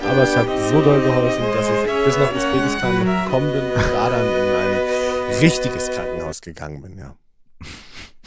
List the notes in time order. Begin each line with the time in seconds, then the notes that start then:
0.00 B3 D4 G4 G5
0.46 C4 D#4 D#5
1.37 G#3 G#4 C5
1.86 C#4 C#5 E5
2.09 B3
2.31 A#3 C#4 F#5
2.57 G#3
2.81 F#3 F#4 B4
3.04 A#4 E5
3.27 B3 B4 D#5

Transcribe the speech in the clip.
Aber es hat so doll geholfen, dass ich bis nach Usbekistan noch gekommen bin und da dann in ein richtiges Krankenhaus gegangen bin, ja.